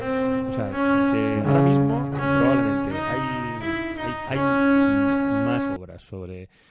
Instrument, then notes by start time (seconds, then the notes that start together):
double bass
0.00 C4
0.72 C#4
1.45 C#3
2.18 C#4
2.90 D#4
3.61 E4
3.96 D#4
4.33 C#4